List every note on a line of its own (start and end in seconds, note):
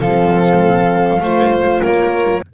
0.00 1.20 F3
0.00 1.22 C4
0.00 1.21 A4
0.00 1.82 F5
1.20 1.80 A3
1.20 2.42 F4
1.20 1.81 C5
1.81 2.42 A#3
1.81 2.42 A#4
1.81 2.42 C#5